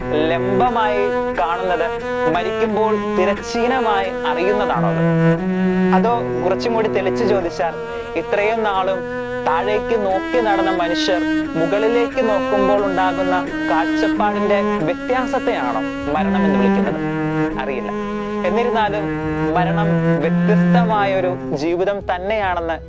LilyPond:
\new Staff \with { instrumentName = "cello" } { \time 4/4 \tempo 4 = 89 b,4 b4 ais4 b8 a8 | gis4 ais4 b4 e4 | fis4 b,2 ais4~ | ais4 b2 e'4 |
dis'4 cis'4 c'4 cis'4 | dis'4 gis4 cis'2 | g4 dis4 gis2 | dis4 e4 f4 c4 | }